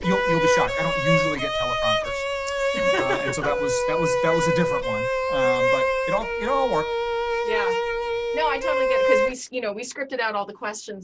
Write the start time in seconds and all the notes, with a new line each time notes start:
0.03 B4
0.67 C#5
1.38 D#5
2.04 C#5
3.44 B4
4.82 C5
6.21 A#4
8.61 C5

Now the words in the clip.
You'll, you'll be shocked. I don't usually get teleprompters uh, and so that was that was that was a different one. Um, but it all it all worked. Yeah. No, I totally get it because we you know we scripted out all the questions